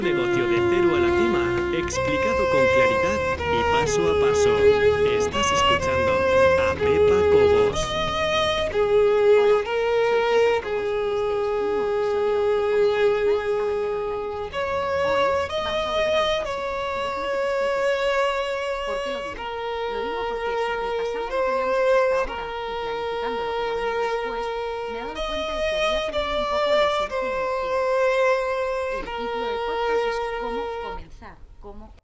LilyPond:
\new Staff \with { instrumentName = "violin" } { \time 4/4 \tempo 4 = 62 f'2 c''4. ais'8 | gis'4. cis''8 c''4 gis'4 | dis''4 gis'4 ais'4 gis'4~ | gis'2. cis''4 |
dis''4 cis''2. | ais'2 c''4 ais'4~ | ais'2 dis''4 d''4 | c''2 ais'2 | }